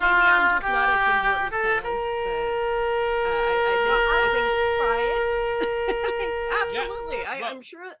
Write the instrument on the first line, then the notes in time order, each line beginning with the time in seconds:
oboe
0.00 F4
0.61 G4
1.51 A4
1.83 A#4